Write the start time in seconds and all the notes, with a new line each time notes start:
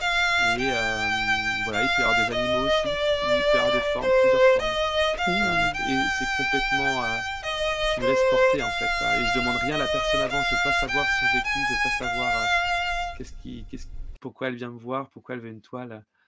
0.00 F5
0.58 G5
1.72 F5
2.31 D#5
2.85 D5
4.02 C5
4.59 D#5
5.17 F5
5.74 G5
7.42 D#5
8.01 C5
8.58 F5
9.71 D#5
10.30 F5
10.88 G5
11.44 G#5
12.02 F5